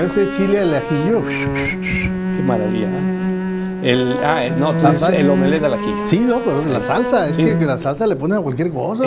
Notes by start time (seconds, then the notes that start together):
0.00 C#4
0.58 A#3
1.13 C#3
1.69 F#3
3.89 B3
4.47 E3
5.00 F#3
5.58 G#3
6.13 A#3
6.67 B3
7.25 E3